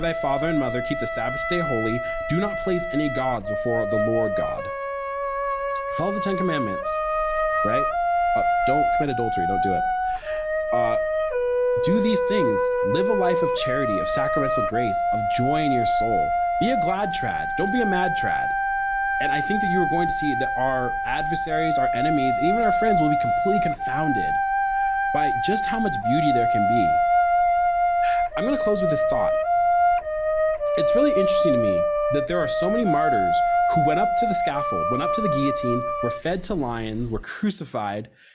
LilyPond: \new Staff \with { instrumentName = "flute" } { \time 4/4 \tempo 4 = 53 e''2. dis''4 | cis''2 dis''4 f''4 | fis''4 dis''4 b'2 | dis''4 f''2 g''4~ |
g''2. f''4~ | f''4 g''2 f''4~ | f''4 dis''4 f''8 dis''8 d''4~ | d''8 dis''8 f''4. d''4. | }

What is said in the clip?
thy father and mother. Keep the Sabbath day holy. Do not place any gods before the Lord God. Follow the Ten Commandments. Right? Uh, don't commit adultery. Don't do it. Uh, do these things. Live a life of charity, of sacramental grace, of joy in your soul. Be a glad trad. Don't be a mad trad. And I think that you are going to see that our adversaries, our enemies, even our friends will be completely confounded by just how much beauty there can be. I'm going to close with this thought. It's really interesting to me that there are so many martyrs who went up to the scaffold, went up to the guillotine, were fed to lions, were crucified,